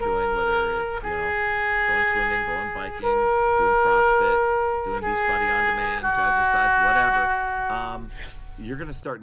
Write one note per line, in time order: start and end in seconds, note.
0.00 1.00 A#4
1.03 3.02 G#4
3.02 5.01 A#4
5.01 6.01 G#4
6.01 8.01 F#4